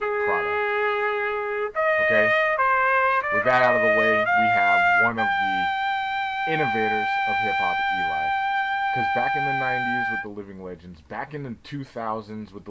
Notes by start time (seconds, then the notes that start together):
0.00 G#4
1.75 D#5
2.57 C5
3.22 D5
3.44 D#5
4.25 F5
5.17 G5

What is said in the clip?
product. Okay? With that out of the way, we have one of the innovators of hip hop, Eligh. Because back in the 90s with the Living Legends, back in the 2000s with the